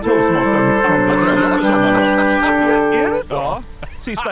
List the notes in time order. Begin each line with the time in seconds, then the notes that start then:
0.00 A3 E4 A4 C5
0.43 G3
0.82 F#3 D4
1.60 G3 G4 B4
2.41 D3 A4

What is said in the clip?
toastmasterar mitt andra bröllop för sommaren då. Är det så? Ja, sista